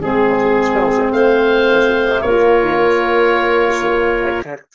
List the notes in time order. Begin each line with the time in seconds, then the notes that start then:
0.00 G#3 C4 G#4
1.10 A3 C5 F5
2.21 A#3 F4 A#4 C#5